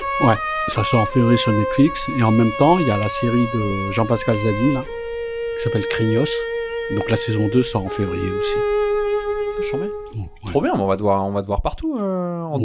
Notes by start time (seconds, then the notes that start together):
0.00 C#5
0.35 D#5
0.75 C#5
1.10 C5
1.85 C#5
4.10 C5
4.86 A#4
7.86 G#4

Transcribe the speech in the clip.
Ouais. Ça sort en février sur Netflix et en même temps il y a la série de Jean-Pascal Zadi là qui s'appelle Craignos. Donc la saison 2 sort en février aussi. Ah, j'en mets. Ouais. Trop bien, mais on va te voir, on va te voir partout euh, en On